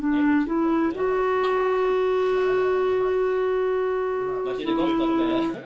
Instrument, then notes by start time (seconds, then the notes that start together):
clarinet
0.00 D4
0.46 E4
0.94 F#4
4.62 E4